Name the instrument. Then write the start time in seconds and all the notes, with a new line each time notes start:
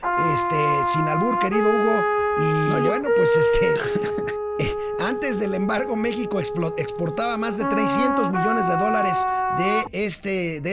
trombone
0.03 F4
1.51 G#4
3.05 A#4
3.80 G#4
7.59 C#4
8.33 F#4